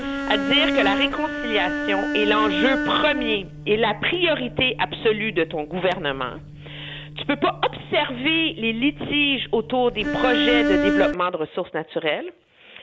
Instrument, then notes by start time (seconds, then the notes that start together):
cello
0.00 C#4
1.12 D4
3.34 D3
10.03 D4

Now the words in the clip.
à dire que la réconciliation est l'enjeu premier et la priorité absolue de ton gouvernement. Tu peux pas observer les litiges autour des projets de développement de ressources naturelles